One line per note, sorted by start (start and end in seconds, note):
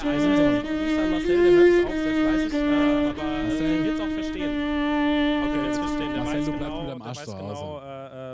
0.02 0.64 D4
0.64 1.23 D#4
1.23 1.86 F4
1.88 2.50 D#4
2.51 3.13 D4
3.16 4.38 D#4
4.38 6.88 D4